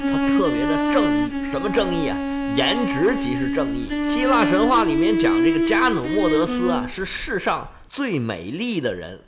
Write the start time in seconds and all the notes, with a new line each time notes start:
0.00 C#4
0.44 D4
1.30 C#4
3.89 D4
4.72 E4
6.04 D#4
6.46 B3